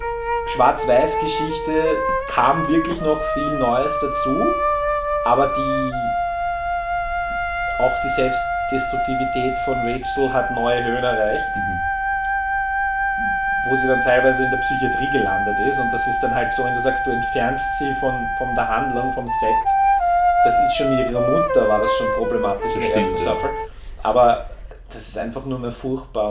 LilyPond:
\new Staff \with { instrumentName = "flute" } { \time 4/4 \tempo 4 = 81 ais'4 a'4 ais'8 c''8 cis''4 | dis''4 d''2. | f''1~ | f''4. g''2~ g''8~ |
g''1~ | g''1~ | g''2 a''8 g''8 f''4 | e''8 d''8 c''4 b'8 a'4. | }